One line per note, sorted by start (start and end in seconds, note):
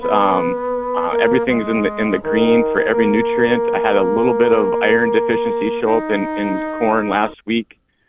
0.00 1.10 B3
1.10 1.46 A#3
1.47 2.20 G#3
2.23 2.91 D#3
2.91 5.83 A#3
5.84 7.30 D#4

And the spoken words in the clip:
Um, uh, everything's in the in the green for every nutrient. I had a little bit of iron deficiency show up in in corn last week.